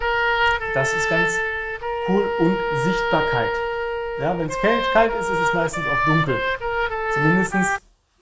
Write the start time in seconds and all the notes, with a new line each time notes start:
0.00 A#4
0.59 A4
1.81 A#4
4.48 C5
5.08 A#4
5.72 D5
6.27 C5
6.60 A#4
6.89 A4
7.51 G4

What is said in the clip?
das ist ganz cool. Und Sichtbarkeit. Ja, Wenn es kalt, kalt ist, ist es meistens auch dunkel. Zumindest